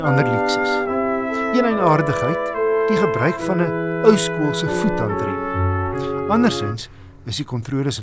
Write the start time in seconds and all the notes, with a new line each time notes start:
0.00 B3 D4 G4 F5
0.86 C4 E4 E5
1.27 A4
1.70 G#3 B4 D5
2.53 A3 A4 C5
3.38 E3 G#4 B4
4.65 F3 D4
5.08 F#3 C#4 A4
5.51 F#2 F#4
5.92 C#3 G#4
6.35 F4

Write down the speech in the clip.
ander luukses. Een eienaardigheid, die gebruik van 'n ou skoolse voethandrem. Andersins is die kontroles